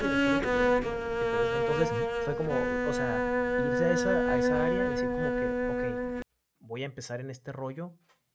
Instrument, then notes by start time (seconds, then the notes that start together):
cello
0.00 C#4
0.43 B3
0.82 A#3
2.49 B3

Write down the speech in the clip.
director de fotografía, güey. Sí, por eso. Entonces fue como, o sea, irse a esa, a esa área, decir como que, ok, voy a empezar en este rollo